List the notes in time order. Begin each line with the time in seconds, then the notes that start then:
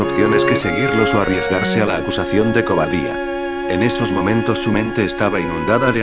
0.00 C#3 F4 G#4 C#5
0.61 C#4 G#4 C#5 F5
1.20 A#3 A#4 F#5
1.54 F#3
1.84 C#4 F4 G#5
5.35 B4